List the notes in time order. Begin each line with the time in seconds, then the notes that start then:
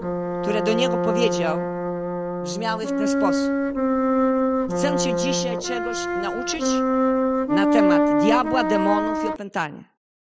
0.00 F3
2.81 C#4
3.74 C4
4.67 F3
5.63 F4
6.58 C4
7.47 D4
8.42 D#4